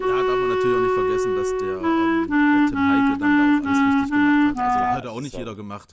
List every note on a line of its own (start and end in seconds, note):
0.00 1.80 F#4
1.80 2.26 E4
2.27 2.71 D4
2.71 3.17 C#4
3.19 3.61 D4
3.61 4.07 C#4
4.08 4.53 D4
4.53 4.99 B3